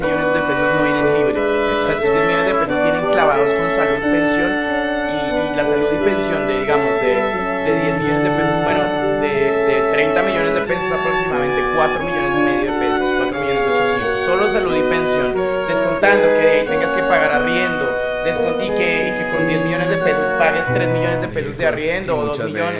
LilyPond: <<
  \new Staff \with { instrumentName = "violin" } { \time 4/4 \tempo 4 = 90 b'2 e''2 | d''4 e''4 fis''2~ | fis''4 e''2. | fis''2 e''2 |
a''4 gis''2 fis''4 | f''4 fis''4 dis''4 cis''4 | b'4 cis''4 dis''2~ | dis''4 cis''2 b'4 | }
  \new Staff \with { instrumentName = "oboe" } { \time 4/4 fis'2 b'4 a'8. e'16 | fis'8 d'8 a'2. | b'2 a'2~ | a'2.~ a'8 b'8 |
cis''4 d''4 cis''4 a'8 b'8 | cis''2 b'4 ais'4 | gis'4 fis'2. | gis'2 fis'2 | }
  \new Staff \with { instrumentName = "horn" } { \time 4/4 d'2. cis'4 | d'8 g'8 cis'4 d'2~ | d'2 cis'8 b8 cis'4 | d'2 cis'2 |
fis'2 f'4 fis'4 | gis'4 fis'2~ fis'8 e'8 | dis'4 cis'4 b2~ | b2 ais4 dis'4 | }
  \new Staff \with { instrumentName = "tuba" } { \time 4/4 b4. a8 gis4 a4 | b4 a4 d'4 cis'4 | b8 a8 g4 a8 g8 fis8 e8 | d8 e8 fis8 g8 a4. gis8 |
fis4 b4 cis'8 d'4. | cis'8 b8 ais4 b4 fis4 | gis4 ais4 b4. ais8 | gis8 fis8 e4 fis4 b,4 | }
>>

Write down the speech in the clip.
millones de pesos no vienen libres. O sea, estos 10 millones de pesos vienen clavados con salud, pensión y, y la salud y pensión de, digamos, de, de 10 millones de pesos, bueno, de, de 30 millones de pesos aproximadamente 4 millones y medio de pesos, 4 millones 800. Solo salud y pensión, descontando que de ahí tengas que pagar arriendo y, que, y que con 10 millones de pesos pagues 3 millones de pesos de Y arriendo o 2 muchas millones.